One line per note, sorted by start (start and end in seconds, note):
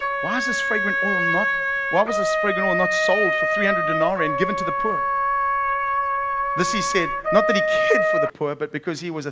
0.00 2.06 C#5
2.06 4.13 D#5
4.15 7.24 C#5
7.24 8.28 D#5